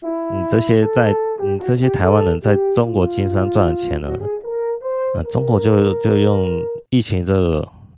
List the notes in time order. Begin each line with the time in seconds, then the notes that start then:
0.02 E4
0.80 A4
1.39 G4
1.60 F#4
1.82 G4
2.01 A4
2.43 G4
2.83 F4
4.05 F#4
4.20 G#4
4.43 A#4
4.81 C5
5.24 A#4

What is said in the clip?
你这些在你这些台湾人在中国经商赚的钱呢，呃，中国就就用疫情这个